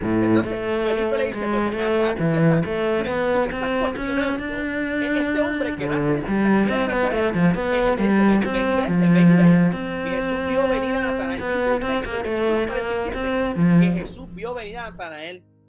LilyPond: \new Staff \with { instrumentName = "cello" } { \time 4/4 \tempo 4 = 137 a,4 a2 gis4 | a4 e4 a4 b4 | c'4 cis'4 d'2~ | d'4~ d'16 d4 g4 c'8 b16~ |
b16 a8 f8 b4 g4 c'8.~ | c'16 f2 c'4.~ c'16~ | c'2 b4 c'8 ais8 | a4 ais4 c'4 f4 | }